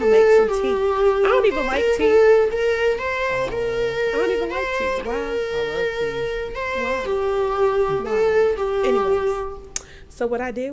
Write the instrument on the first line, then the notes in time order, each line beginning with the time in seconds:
viola
0.00 A4
0.48 G4
1.50 C5
1.76 A#4
1.99 A4
2.51 A#4
2.98 C5
3.51 A#4
4.50 C5
5.05 A#4
6.55 C5
7.05 G4
8.06 A4
8.56 G4